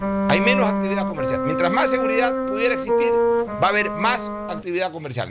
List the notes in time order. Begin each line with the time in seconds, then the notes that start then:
0.00 G3
1.15 C4
2.86 A#3
3.46 G#3